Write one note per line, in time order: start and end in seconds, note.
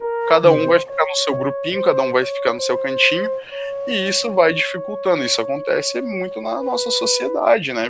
0.00 0.42 A#4
0.43 0.86 C5
0.86 1.72 C#5
1.72 2.16 C5
2.19 2.57 C#5
2.57 3.44 C5
3.48 6.56 C#5
6.56 7.43 B4